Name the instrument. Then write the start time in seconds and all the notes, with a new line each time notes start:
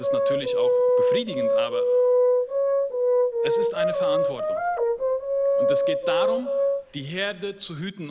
horn
0.00 C#5
0.43 B4
1.27 C#5
1.69 B4
2.48 C#5
2.90 B4
3.31 A#4
3.73 D#5
3.93 C#5
4.36 D#5
4.56 F5
4.77 A#4
4.98 C5
5.19 C#5
6.02 C5
6.43 C#5